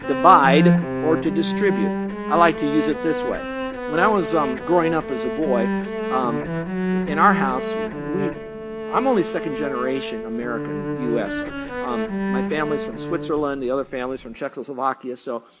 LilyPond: \new Staff \with { instrumentName = "cello" } { \time 4/4 \tempo 4 = 144 c'4 f4 c4 g4~ | g4 gis4 a4 b4 | c'4 b4 a4 b4 | a4 g4 a4 d8 e8 |
fis4 g4 a4 d4 | a1~ | a4 d2 d'8 cis'8 | b8 a8 g4 a4 d4 | }